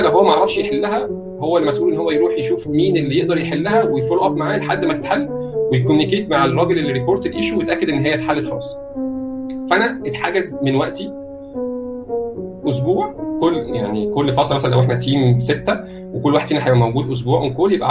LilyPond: \new Staff \with { instrumentName = "tuba" } { \time 4/4 \tempo 4 = 114 a4 gis4 fis4 gis4 | a4 d4 e4 a4 | d4 d'8 cis'8 b8 a8 g8 fis8 | e4 b4 e'4 dis'4 |
cis'4 c'2 gis4 | cis'2 b4 ais8 fis8 | cis'4 dis'8. ais16 b8 gis8 cis'8 cis8 | fis1 | }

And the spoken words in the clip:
لو هو ما عرفش يحلها هو المسؤول إن هو يروح يشوف مين اللي يقدر يحلها وي follow up معاه لحد ما تتحل وي communicate مع الراجل اللي report ال issue ويتأكد إن هي اتحلت خلاص. فانا اتحجز من وقتي أسبوع كل يعني كل فترة مثلا لو إحنا team ستة وكل واحد فينا هيبقى موجود أسبوع on call يبقى